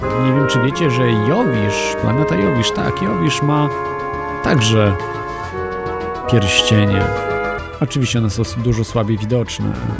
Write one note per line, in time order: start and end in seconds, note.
0.00 0.36 G#3
0.00 0.68 C4
0.00 0.70 D#4
0.00 0.34 G#4
0.34 0.70 G3
0.34 0.69 A#4
0.68 1.39 F3
0.68 1.37 F4
0.68 1.35 G#4
0.68 2.06 C#5
1.35 2.08 G3
1.35 2.75 D#4
1.35 2.04 A#4
2.05 2.77 G#3
2.05 5.50 G#4
2.05 2.75 C5
2.75 5.51 C#3
2.75 5.50 F4
2.75 6.20 C#5
5.51 6.20 F#3
5.51 6.89 F#4
5.51 6.20 A#4
6.21 6.89 B3
6.21 7.58 B4
6.21 6.92 D#5
6.89 7.23 A#3
6.89 7.58 G#4
6.89 7.58 F5
7.26 7.58 G#3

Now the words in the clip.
Nie wiem, czy wiecie, że Jowisz, planeta Jowisz, tak, Jowisz ma także pierścienie. Oczywiście one są dużo słabiej widoczne.